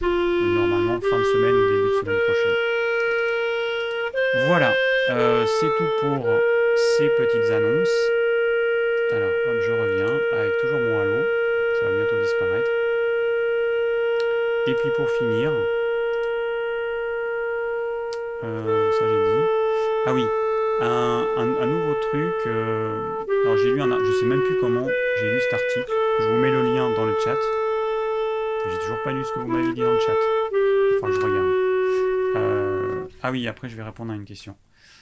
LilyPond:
\new Staff \with { instrumentName = "clarinet" } { \time 4/4 \tempo 4 = 58 f'4 g'4 ais'2 | c''4 a'4 ais'2~ | ais'1~ | ais'1~ |
ais'2 a'2~ | a'2~ a'8 g'8 fis'4 | b'4 a'2.~ | a'8 e'16 a'8. g'8 fis'2 | }